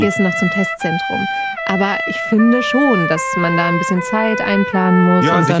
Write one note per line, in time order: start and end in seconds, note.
0.00 0.78 E5
0.79 1.56 G5
1.56 2.35 E5
2.37 3.16 D5
3.16 3.95 C5
3.95 4.72 B4
4.72 5.51 A4